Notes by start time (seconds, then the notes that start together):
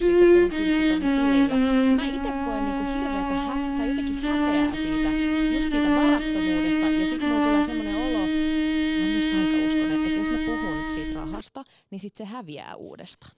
0.00 F4
0.51 D#4
1.01 C#4
1.49 C4
1.99 C#4
4.22 D4
4.72 D#4
5.71 D4
6.19 D#4
7.20 D4
7.67 D#4